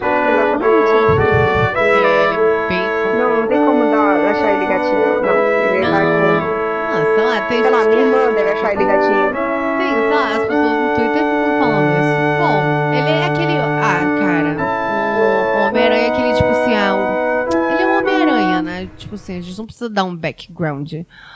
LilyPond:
<<
  \new Staff \with { instrumentName = "trumpet" } { \time 4/4 \tempo 4 = 103 b'4 cis''4 d''4 e''8 d''8 | cis''2 fis''2~ | fis''4 e''4 d''4 cis''4~ | cis''2. d''4 |
e''2 fis''2~ | fis''1~ | fis''4 a''2 fis''4~ | fis''2 gis''4 fis''4 | }
  \new Staff \with { instrumentName = "horn" } { \time 4/4 fis'8 gis'8 a'2 b'4 | a'1 | b'2 gis'4 a'4~ | a'2. g'4 |
e'4 a'2.~ | a'1~ | a'2 cis''4 b'4~ | b'1 | }
  \new Staff \with { instrumentName = "trombone" } { \time 4/4 d'4 e'4 fis'4 e'4~ | e'2 d'2~ | d'4 e'2.~ | e'2. d'4 |
cis'2 d'2~ | d'1~ | d'4 e'2 dis'4~ | dis'2 e'4 fis'4 | }
  \new Staff \with { instrumentName = "tuba" } { \time 4/4 b4 a4 gis8 fis8 gis4 | a2 d'4. cis'8 | b8 a8 gis4 e4 a4~ | a2. b4 |
cis'4 a4 d'2 | d1 | d'4 cis'4 a4 b4~ | b2 e'4 dis'4 | }
>>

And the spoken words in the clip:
Exatamente. O- é, ele é bem fofinho. Não, não tem como dar, achar ele gatinho, não. Ele não, tá, tipo, não. Não, sei lá, tem sei lá, minha irmã deve né, achar ele gatinho. Sim, sei lá, as pessoas no Twitter ficam falando isso. Bom, ele é aquele. Ah, cara, o o Homem-Aranha é aquele, tipo assim, ah, o- ele é o Homem-Aranha, né? Tipo assim, a gente não precisa dar um background.